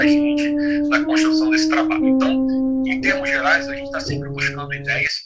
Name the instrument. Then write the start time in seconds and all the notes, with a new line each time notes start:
tuba
0.00 D4
1.01 D#4
2.00 C4
3.04 C#4
4.08 C#3